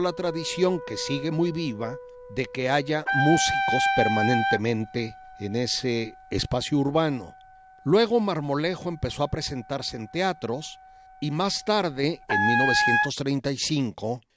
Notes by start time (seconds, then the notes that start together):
0.00 B4
3.06 G5
4.59 F#5
12.29 G#5